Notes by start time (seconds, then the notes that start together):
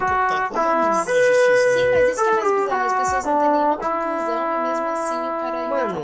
0.00 F#4
0.55 E4
1.07 B4
2.17 A4
2.42 G4
2.70 F#4
3.24 D4
3.80 E4